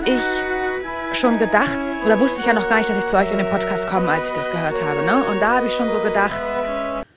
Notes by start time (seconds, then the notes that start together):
0.00 D#4 F#4 B4 F#5
0.80 E4 G#5
1.20 D#4
1.56 C#4 C#5
1.99 B3
2.37 A#3 F#4 F#5
3.15 F#3 A#4 E5
3.90 B3 B4 D#5
4.69 A#3 C#5
5.46 B3 B4 D#5
5.86 A#3
6.25 G#3 B3 E5
6.65 C#4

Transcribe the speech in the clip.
ich schon gedacht, da wusste ich ja noch gar nicht, dass ich zu euch in den Podcast komme, als ich das gehört habe. Ne? Und da habe ich schon so gedacht,